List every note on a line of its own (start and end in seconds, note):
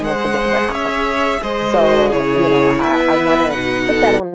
0.00 0.69 G#3
0.00 1.75 G#4
0.00 0.70 C5
0.00 0.73 F#5
0.69 1.38 C#4
0.69 1.39 C#5
0.69 1.43 E5
1.42 2.12 G#3
1.42 2.08 C5
1.42 2.12 D#5
1.76 2.11 F#4
2.08 2.82 C#3
2.08 3.50 E4
2.08 2.77 G#4
2.08 2.81 C#5
2.78 3.51 B3
2.78 3.83 B4
2.78 3.50 E5
3.50 4.20 B2
3.50 4.20 D#4
3.50 4.20 F#5
3.86 4.20 A4